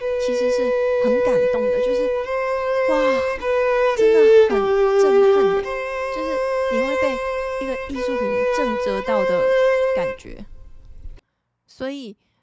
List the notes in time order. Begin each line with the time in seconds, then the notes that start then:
0.00 B4
2.25 C5
3.41 B4
3.96 A4
4.50 G4
5.63 C5
7.94 B4
9.04 C5